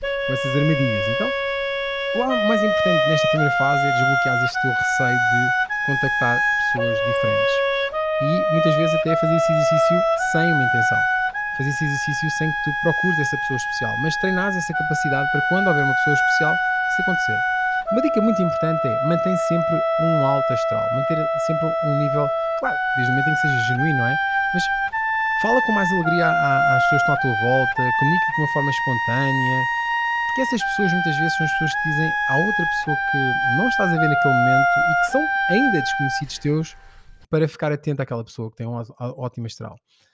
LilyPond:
\new Staff \with { instrumentName = "clarinet" } { \time 4/4 \tempo 4 = 53 cis''2 dis''4 f''4 | fis''4 gis''4 cis''4 dis''4 | e''4 fis''4 gis''2~ | gis''4 fis''2~ fis''8. e''16~ |
e''1 | fis''4 g''4 a''4 f''4 | g''8 a''8 ais''2 g''4 | gis''4 g''4 f''4 g''4 | }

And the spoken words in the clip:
com essas armadilhas. Então, o mais importante nesta primeira fase é desbloquear este teu receio de contactar pessoas diferentes. E muitas vezes até fazer esse exercício sem uma intenção. Fazer esse exercício sem que tu procures essa pessoa especial, mas treinares essa capacidade para quando houver uma pessoa especial, isso acontecer. Uma dica muito importante é mantém sempre um alto astral, manter sempre um nível, claro, desde o momento em que seja genuíno, não é? Mas fala com mais alegria às pessoas que estão à tua volta, comunica de uma forma espontânea, porque essas pessoas muitas vezes são as pessoas que dizem à outra pessoa que não estás a ver naquele momento e que são ainda desconhecidos teus para ficar atento àquela pessoa que tem um ótimo astral.